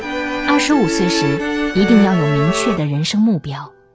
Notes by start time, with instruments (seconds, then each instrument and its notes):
0.00 cello B3, viola D4, violin B4 G5
0.69 cello C#4, viola E4, violin A4 A5
1.37 viola D4, cello D4, violin F#5
1.75 cello F#3, viola A4, violin D5
2.08 cello A3, violin C#5 E5
2.44 viola G4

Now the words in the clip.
二十五岁时一定要有明确的人生目标，